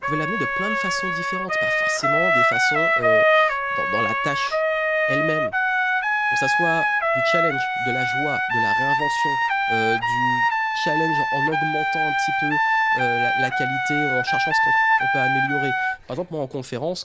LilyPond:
\new Staff \with { instrumentName = "trumpet" } { \time 4/4 \tempo 4 = 120 cis''2. dis''4 | e''4 fis''8 e''8 dis''4 cis''4~ | cis''4 dis''2 fis''4 | gis''2 e''4 fis''4~ |
fis''4 a''4 ais''4 g''4 | ais''4 a''2 g''4~ | g''4 a''4 g''4 fis''4~ | fis''8 g''8 a''4 g''4 fis''4 | }